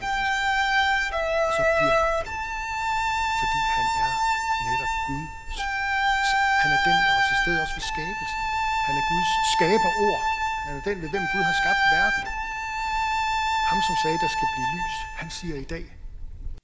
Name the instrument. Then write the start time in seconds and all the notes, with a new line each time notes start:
violin
0.00 G5
1.12 E5
2.25 A5
5.57 G5
7.81 A5
11.13 G5
12.25 A5